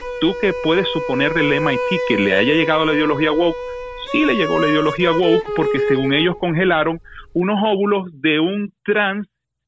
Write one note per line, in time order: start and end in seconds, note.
0.00 4.06 B4
4.06 4.99 C#5
4.99 5.22 B4
5.22 5.45 A4
5.45 6.38 G#4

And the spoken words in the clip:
tú que puedes suponer del MIT que le haya llegado la ideología woke, sí le llegó la ideología woke porque según ellos congelaron unos óvulos de un trans